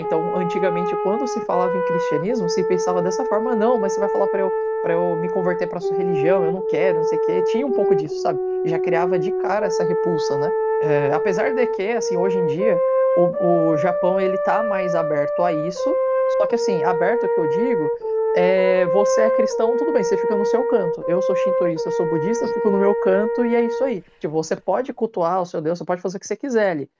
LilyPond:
\new Staff \with { instrumentName = "horn" } { \time 4/4 \tempo 4 = 80 gis'2 b'4 a'4~ | a'2.~ a'8. g'16~ | g'8. a'4. g'8 fis'4~ fis'16~ | fis'8. a'2. ais'16~ |
ais'8. c''4 d''2~ d''16~ | d''4 c''4 ais'2 | a'8. b'16 c''4 ais'2 | c''4 ais'2. | }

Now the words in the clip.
Então, antigamente, quando se falava em cristianismo, se pensava dessa forma, não, mas você vai falar para eu, eu me converter para sua religião, eu não quero, não sei o quê. Tinha um pouco disso, sabe? Já criava de cara essa repulsa, né? É, apesar de que, assim, hoje em dia, o, o Japão ele tá mais aberto a isso. Só que assim, aberto que eu digo, é, você é cristão, tudo bem, você fica no seu canto. Eu sou shintoísta, eu sou budista, eu fico no meu canto e é isso aí. Tipo, você pode cultuar o seu Deus, você pode fazer o que você quiser ali,